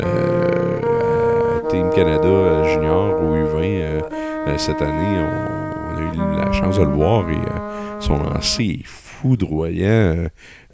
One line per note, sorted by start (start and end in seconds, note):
0.01 0.81 F3
0.81 1.62 A#3
1.62 4.08 D#3
4.09 6.15 D#4
6.16 6.98 G3
6.98 8.62 G#3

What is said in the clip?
Euh, à, Team Canada euh, Junior au U20 euh, euh, cette année, on, on a eu la chance de le voir et son lancer est foudroyant.